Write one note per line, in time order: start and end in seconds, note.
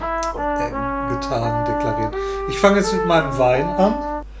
0.00 0.34 E4
0.37 0.71 D4
0.71 1.41 C#4
1.43 2.12 D4
2.12 2.82 G4
2.82 3.17 A4
3.17 3.52 C#4
3.56 4.23 D4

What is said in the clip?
äh, äh, getan deklarieren. Ich fange jetzt mit meinem Wein an.